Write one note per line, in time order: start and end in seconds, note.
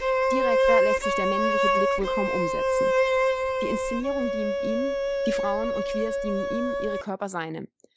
0.00 1.00 C5
1.00 2.00 C#5
2.03 4.03 C5
4.03 7.01 C#5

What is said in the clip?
Direkter lässt sich der männliche Blick wohl kaum umsetzen. Die Inszenierung dient ihm, die Frauen und Queers dienen ihm, ihre Körper seinem.